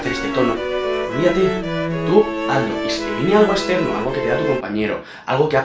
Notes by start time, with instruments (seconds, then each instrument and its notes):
0.00 cello A#3, viola C#4, violin C#5 F#5
0.31 violin E5
0.54 cello B3, viola F#4, violin B4 D5
0.82 cello A3
1.08 cello G#3, viola E4, violin E5
1.36 cello F#3, violin A4
1.62 cello E3, violin B4 D5
1.90 violin G#4 C#5
2.17 cello A3, violin A4
2.70 violin D5
2.97 cello G#3, violin B4 E5
3.25 cello F#3, violin A4
3.52 cello G#3, violin B4
4.06 cello A3, violin A4 C5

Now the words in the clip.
hacer este tono, olvídate, tú hazlo. Y si te viene algo externo, algo que te da tu compañero, algo que ha